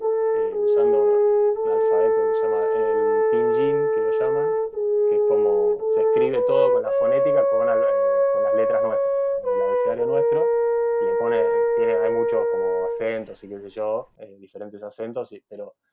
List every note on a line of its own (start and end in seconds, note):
0.00 0.52 A4
0.52 1.56 G#4
1.56 4.71 A4
4.73 5.78 G#4
5.78 6.31 A4
6.32 6.83 B4
6.83 9.43 C#5
9.43 9.96 B4
9.98 13.13 A#4